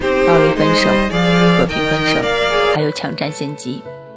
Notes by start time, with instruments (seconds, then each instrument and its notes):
0.00 cello C4, viola D#4, violin G4 C5
0.29 cello A#3
0.55 cello G#3, violin C5 D#5
0.80 cello G3
1.10 cello F3, viola G#4, violin D5 F5
1.67 cello D#3, viola A#4, violin D#5 G5
2.22 cello A#3, violin D5 F5
2.50 viola G#4